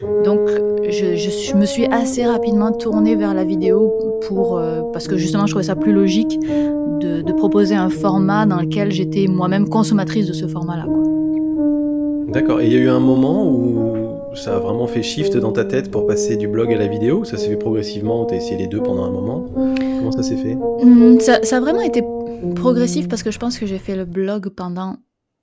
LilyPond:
\new Staff \with { instrumentName = "tuba" } { \time 4/4 \tempo 4 = 83 gis2 cis'8 c'8 ais4 | dis'4 a4 ais4 dis4 | dis'4 d'4 dis'4 dis4~ | dis2. dis'4 |
d'4 dis'4 c'4 cis'4 | ais4 g4 gis4 ais4 | gis4 ais4 b4 c'4~ | c'8 ais8 a4 ais4 f4 | }